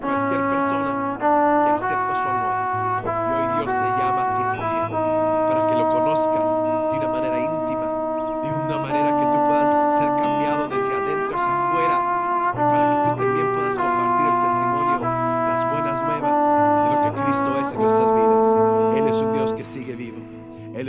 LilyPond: \new Staff \with { instrumentName = "trombone" } { \time 4/4 \tempo 4 = 98 cis'2 d'4 fis'4~ | fis'4 e'4 fis'4. e'8 | dis'1~ | dis'2~ dis'8 d'4.~ |
d'4. g'4 f'4.~ | f'8 d'4 g'4 f'4.~ | f'8 e'2 d'4. | cis'4 a2. | }